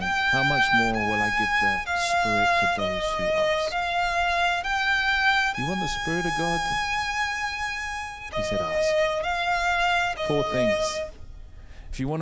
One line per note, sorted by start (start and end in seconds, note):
0.00 0.92 G5
0.94 1.86 G#5
1.86 2.78 F5
2.78 3.70 D#5
3.70 4.63 F5
4.63 5.53 G5
5.53 8.30 G#5
8.32 9.23 D#5
9.23 10.15 F5
10.16 11.09 D#5